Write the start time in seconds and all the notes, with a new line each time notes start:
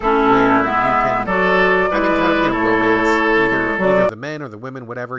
0.00 A3 C#4 E4 A4
0.62 G#3 B3 E5
1.25 F#3 F#4 A4 D5
1.90 G#3 E4 B4
2.51 A3 A4 C#5
3.50 G#3
3.78 F#3 F#4 D5